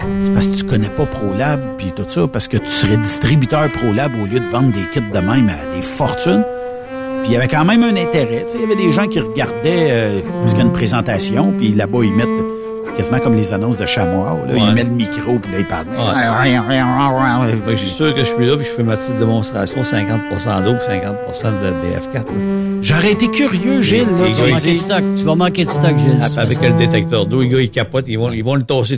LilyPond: \new Staff \with { instrumentName = "double bass" } { \time 4/4 \tempo 4 = 70 g4 c'2 d'4 | e'4 f'8 e'8 d'8 c'8 b4 | c'4 ais4 a4 ais4 | f4 g4 a4 ais4 |
b4 c'8 d'8 e'8 c'8 f'8 e'8 | d'8 c'8 ais4 c'4 d'4 | b4 c'4 g4 a8 g8 | fis4 g4 d4 e4 | }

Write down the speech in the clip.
c'est parce que tu connais pas ProLab puis tout ça, parce que tu serais distributeur ProLab au lieu de vendre des kits de même à des fortunes. Puis il y avait quand même un intérêt. Il y avait des gens qui regardaient euh, parce qu'il y a une présentation, puis là-bas, ils mettent quasiment comme les annonces de chamois. Là, Ouais. Ils mettent le micro, puis là, ils parlent. Moi, je suis sûr que je suis là, puis je fais ma petite démonstration, 50% d'eau, puis 50% de BF4. là. J'aurais été curieux, Gilles, là, tu vas manquer de stock. Tu vas manquer de stock, Gilles. Fais avec le détecteur d'eau, les gars, ils capotent, ils vont, ils vont le tasser